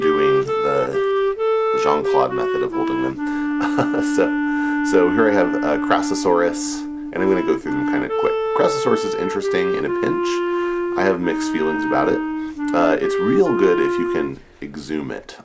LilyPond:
\new Staff \with { instrumentName = "clarinet" } { \time 4/4 \tempo 4 = 134 g'4 a'4 g'4 a'4~ | a'8 g'8 fis'4 e'4 d'4~ | d'1~ | d'1 |
e'4 d'4 a'2~ | a'4 g'4 f'2~ | f'4 dis'2. | d'4 g'4 f'2 | }